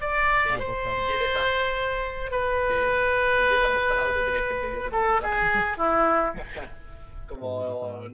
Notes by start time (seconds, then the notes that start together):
0.00 D5
0.58 C5
2.31 B4
4.91 A4
5.22 G#4
5.77 E4